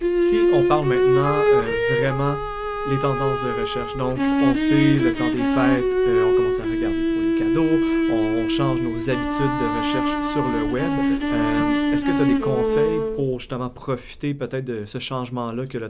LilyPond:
\new Staff \with { instrumentName = "viola" } { \time 4/4 \tempo 4 = 145 f'2 fis'4 gis'4 | ais'4 gis'2.~ | gis'2 cis'4 dis'4 | e'8 dis'8 cis'4 fis'2 |
e'1~ | e'2 d'2~ | d'2 cis'4 d'4~ | d'4 cis'4 a2 | }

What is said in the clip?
Si on parle maintenant euh, vraiment les tendances de recherche. Donc, on sait, le temps des fêtes, euh, on commence à regarder pour les cadeaux, on change nos habitudes de recherche sur le web. Est-ce que tu as des conseils pour justement profiter peut-être de ce changement-là que le